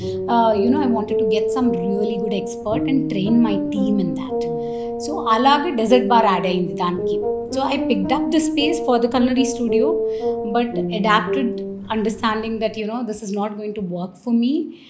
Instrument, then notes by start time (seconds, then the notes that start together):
tuba
0.00 F#3
0.53 G3
1.08 A3
1.61 A#3
2.71 D#3
3.25 D#4
3.48 D4
3.75 C4
4.28 A#3
5.86 G3
6.97 G#3
7.22 A#3
7.51 C4
7.76 D4
8.03 D#4
8.60 A#3
9.15 C4
9.36 A#3
9.67 A3
10.20 A#3
10.72 F3
11.25 G3